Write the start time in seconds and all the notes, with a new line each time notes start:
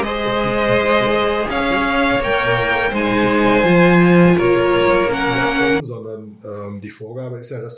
0.00 G#3 G#4 C5 D#5
1.49 C#4 C#5 F5
2.19 A#3 A#4 G5
2.90 G#3 D#4 C5 G#5
3.63 F3 F4
4.37 A#3 A#4 C#5
5.08 C#4 F#5